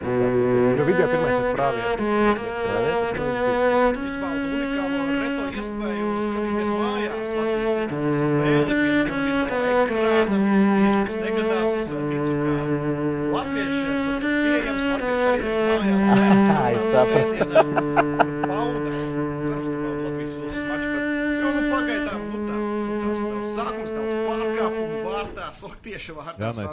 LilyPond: \new Staff \with { instrumentName = "cello" } { \time 4/4 \tempo 4 = 76 b,4 b4 ais8 gis8 ais4 | b4 cis'2 gis4~ | gis4 a4 d4 d'8 cis'8 | b8 a8 g4 a4 d4~ |
d4 cis'4 d'8 cis'8 b8 a8 | g4 a4 d2~ | d2 d'2 | gis2 a2 | }